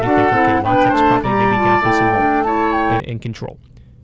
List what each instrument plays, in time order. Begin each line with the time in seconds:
0.00 bassoon D4, clarinet F#4, oboe A4, flute F#5
0.31 bassoon C4, clarinet E4
0.63 bassoon B3, clarinet D4, oboe B4, flute G5
0.88 bassoon A3, oboe C5, flute A5
1.22 bassoon G3, clarinet G4, oboe D5, flute A#5
1.52 clarinet F4, flute A5
1.80 bassoon A3, clarinet E4, flute G5
2.16 clarinet D4
2.43 clarinet E4, oboe C#5, flute A5
2.72 flute G5